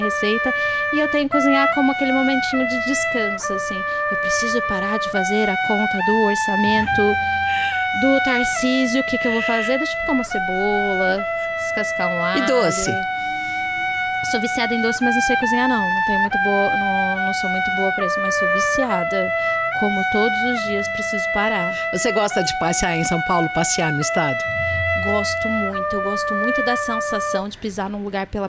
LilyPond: \new Staff \with { instrumentName = "trumpet" } { \time 4/4 \tempo 4 = 70 d''4. e''8 fis''4 e''4 | d''2 fis''4 a''4 | g''4 fis''4 e''2 | fis''4 e''2 fis''4~ |
fis''4. g''8 a''4 g''4 | fis''4 d''4 e''4 fis''4 | e''2 fis''2 | e''2 d''2 | }